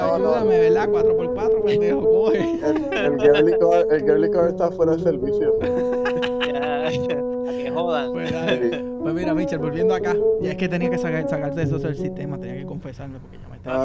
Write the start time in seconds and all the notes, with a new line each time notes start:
0.00 C#4
0.18 B3
0.40 A3
0.81 G#3
0.99 A3
1.17 B3
1.39 A3
1.58 G#3
2.01 A3
2.38 E4
2.62 D#4
2.80 C#4
2.99 B3
3.20 A3
3.99 G#3
4.40 F#3
4.81 E3
4.99 F#3
5.21 G#3
5.40 A3
5.60 B3
9.00 E4
9.22 D#4
9.38 C#4
9.59 B3
9.77 A3
9.99 G#3
10.19 A3
10.40 F#3
10.80 B3
11.19 C#4
11.62 C#3
11.97 F#3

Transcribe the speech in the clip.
ayúdame, ¿verdad? 4x4, pendejo, coge. El, el, girly está fuera de servicio. ya, a que jodan. Pues, pues, mira, Mitchell, volviendo acá, ya es que tenía que sacar, sacarte eso del sistema, tenía que confesarme porque ya me estaba...